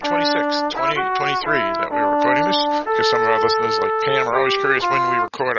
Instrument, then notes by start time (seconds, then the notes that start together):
trombone
0.02 D4
0.75 E4
0.96 F#4
1.45 E4
1.90 D4
2.85 A4
4.32 G4
4.81 F4